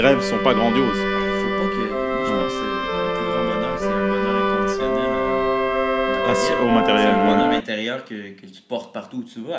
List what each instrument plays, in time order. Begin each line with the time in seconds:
0.01 bassoon G3, clarinet G4, oboe B4, flute D5
1.89 bassoon C4, oboe C5, flute E5
2.38 flute D5
2.85 bassoon F3, clarinet A4
3.79 bassoon G3, clarinet G4, oboe B4
4.77 bassoon C3, oboe C5, flute E5
5.70 bassoon C4
6.19 bassoon B3
6.64 bassoon A3, clarinet C4, flute F5
7.15 clarinet D4